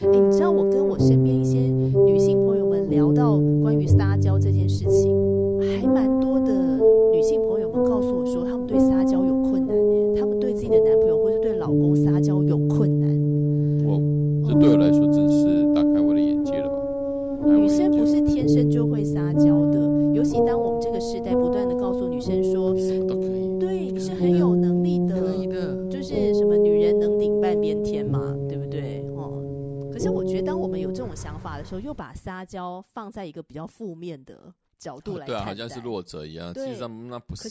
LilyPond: \new Staff \with { instrumentName = "tuba" } { \time 4/4 \tempo 4 = 62 g4 c4 g4 d4 | g,4 g4 c'4 a4 | b4 c'4 gis4 a4 | d2. d'4~ |
d'4 cis'4 d'4 d4 | d'4 ais4 b4 fis4~ | fis4 f4 fis4 gis4~ | gis4 cis2 fis4 | }